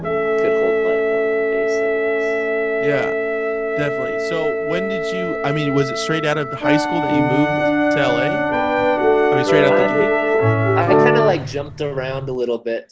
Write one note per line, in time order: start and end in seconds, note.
0.00 6.62 A3
0.00 6.60 C#4
0.00 8.50 A4
0.00 6.63 E5
6.60 10.38 D4
6.60 7.07 D4
6.60 8.52 F#5
7.07 7.55 D3
7.58 8.02 D4
8.02 8.50 C#4
8.50 8.99 B3
8.50 8.97 B4
8.50 8.98 G5
8.97 9.45 A3
8.97 9.44 F#4
8.97 9.46 F#5
9.45 9.92 G3
9.45 9.91 B4
9.45 10.86 E5
9.91 10.41 A3
9.91 10.62 A4
10.39 10.84 A2
10.39 10.86 C#4
10.64 10.86 G4
10.84 11.31 D3
10.84 11.35 A3
10.84 11.33 F#4
10.84 11.33 D5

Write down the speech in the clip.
could hold my own on bass, I guess. Yeah, definitely. So when did you? I mean, was it straight out of high school that you moved to LA? I mean, straight out the I, gate. I kind of like jumped around a little bit.